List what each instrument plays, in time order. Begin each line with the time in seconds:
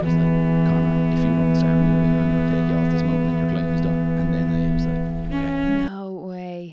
0.00 double bass E3, viola B3, horn G#4, flute E5
5.30 viola C#4